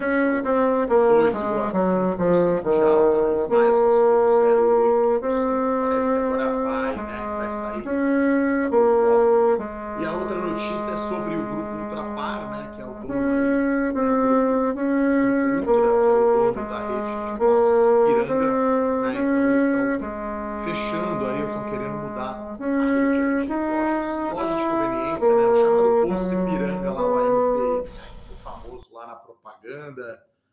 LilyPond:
\new Staff \with { instrumentName = "bassoon" } { \time 4/4 \tempo 4 = 69 cis'8 c'8 ais8 gis8 fis8 f8 dis4 | ais2 c'2 | gis4 cis'4 ais4 gis4~ | gis2. cis'4 |
c'4 cis'4 ais4 gis4 | ais4 c'4 cis'4 gis4~ | gis2 cis'4 dis'4 | e'4 ais4 fis4 b4 | }